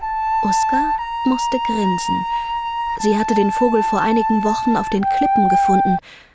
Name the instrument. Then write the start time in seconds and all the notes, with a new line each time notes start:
flute
0.00 A5
0.97 A#5
2.98 A5
4.99 G5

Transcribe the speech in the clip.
Uska musste grinsen. Sie hatte den Vogel vor einigen Wochen auf den Klippen gefunden.